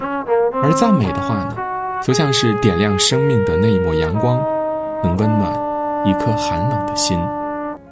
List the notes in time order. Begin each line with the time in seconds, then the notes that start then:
0.00 C#4
0.26 A#3
0.51 C4
1.05 C#4
1.55 F#4
2.08 G#4
3.10 A#4
4.13 D#4
5.20 D4